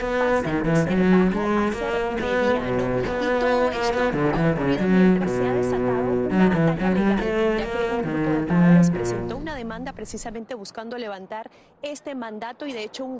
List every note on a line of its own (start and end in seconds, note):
0.00 0.43 B3
0.45 0.64 D#3
0.64 0.86 E3
0.88 1.32 F#3
1.32 1.72 G#3
1.72 2.16 A#3
2.20 2.60 B3
2.60 3.03 B2
3.07 3.72 B3
3.72 3.93 A#3
3.93 4.13 B3
4.13 4.34 D3
4.35 4.56 E3
4.56 4.78 C#3
4.79 5.22 F#3
5.25 6.30 B2
6.30 6.52 F#3
6.54 6.75 E3
6.79 6.96 F#3
6.96 7.17 G3
7.19 7.62 A3
7.62 8.03 A#3
8.03 8.47 D#3
8.50 8.92 F3
8.92 9.35 A#2